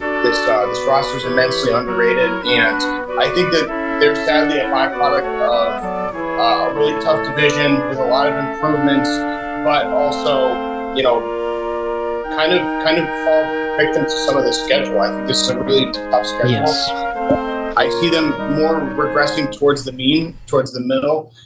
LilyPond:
<<
  \new Staff \with { instrumentName = "flute" } { \time 4/4 \tempo 4 = 98 d''2 cis''2 | b'4 d''4 e''4 fis''4~ | fis''4 e''8 d''8 cis''8 d''8 cis''4 | d''4 e''4 f''2~ |
f''2 d''2 | g''1 | dis''2 c''4 f''4~ | f''8 dis''8 cis''4 dis''8. cis''16 c''4 | }
  \new Staff \with { instrumentName = "oboe" } { \time 4/4 a'4 b'2 ais'4 | fis'4 b'4 a'2 | d''8 cis''8 b'8 a'8 gis'4 a'4~ | a'8 gis'8 a'2. |
c''2 ais'2~ | ais'1~ | ais'2 gis'4. ais'8 | c''4 ais'2 gis'4 | }
  \new Staff \with { instrumentName = "clarinet" } { \time 4/4 fis'2 g'4 fis'8 e'8 | d'4 fis'4 e'4 d'8 e'8 | fis'4 b4 e'2 | d'4 cis'4 d'2 |
c'2 f'2 | dis'1~ | dis'2. cis'4 | c'4 f'4 dis'2 | }
  \new Staff \with { instrumentName = "bassoon" } { \time 4/4 d'4 b4 e4 fis4 | b2 cis'4 d'8 cis'8 | b8 a8 gis8 fis8 e4 a4 | b4 a4 d'2 |
a2 ais2 | dis'2 dis2 | g2 gis4 cis'4 | a4 ais8 gis8 g4 gis4 | }
>>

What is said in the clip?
this uh, this roster is immensely underrated, and I think that they're sadly a byproduct of uh, a really tough division with a lot of improvements, but also you know kind of kind of fall victim to some of the schedule. I think this is a really tough schedule. Yes. I see them more regressing towards the mean, towards the middle.